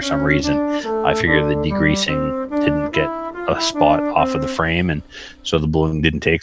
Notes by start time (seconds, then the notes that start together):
0.00 C#4
0.42 D4
0.82 A3
1.25 D3
1.69 G3
2.05 C4
2.49 D4
2.91 E4
3.33 F4
3.55 E4
3.73 D4
4.15 C4